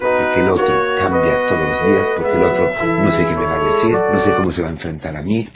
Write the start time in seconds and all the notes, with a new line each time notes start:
0.00 B3 D#4 F#4 B4
0.56 A#3 F#4 C#5
1.09 B3 B4 D#5
1.80 A3
2.18 G#3 B3 E5
2.49 F#3
2.79 E3 E4 A4
3.08 G#4
3.32 A3 A4 C#5
3.59 G#3
3.90 F#3 F#4 D5